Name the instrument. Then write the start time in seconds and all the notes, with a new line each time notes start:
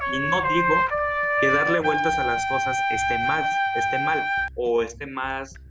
trumpet
0.00 C#5
0.43 C5
0.90 D5
1.83 G5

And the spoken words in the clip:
Y no digo que darle vueltas a las cosas esté mal, esté mal o esté más